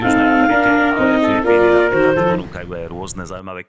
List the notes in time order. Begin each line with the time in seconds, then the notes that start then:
0.00 C4 D#4 A4 F5
0.49 D4 A#4
0.93 C4 D#4 D#5
1.22 A4
1.43 A#3 F4 A#4 D5
1.90 D#3 F#4 C5
2.15 F3 F4 A4
2.26 D#4